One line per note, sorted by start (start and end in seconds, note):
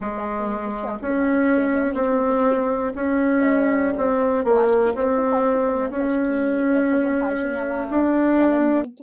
0.00 0.98 G#3
1.01 1.94 C#4
1.94 2.92 C4
2.95 3.93 C#4
3.97 4.44 C4
4.44 4.93 A#3
4.94 5.90 C4
5.90 7.87 C#4
7.90 8.84 D4